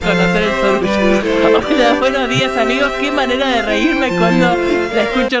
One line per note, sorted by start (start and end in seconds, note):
0.01 0.43 F3
0.01 0.42 A4
0.01 0.82 C5
0.01 0.40 F5
0.40 0.84 C4
0.40 1.00 G4
0.40 0.81 E5
0.82 1.21 G3
0.82 1.22 B4
0.82 1.23 D5
1.00 1.20 F4
1.21 1.62 A3
1.21 1.62 E4
1.21 1.59 A4
1.21 1.61 C5
1.59 2.03 B3
1.59 3.64 G4
1.59 2.02 D5
1.66 2.03 D4
2.02 3.66 C4
2.02 4.07 C4
2.02 3.45 E5
3.48 3.69 F5
3.67 4.08 E4
3.67 4.89 C5
3.67 4.08 G5
4.08 4.50 F3
4.08 4.29 F4
4.08 4.49 A5
4.29 4.48 E4
4.48 4.91 A3
4.48 4.89 F4
4.48 5.28 F5
4.89 5.11 A#3
4.89 5.28 A#4
4.89 5.10 D5
5.10 5.28 C4
5.10 5.28 C5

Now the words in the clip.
conocer el sorullo. Hola, buenos días amigos. Qué manera de reírme cuando la escucho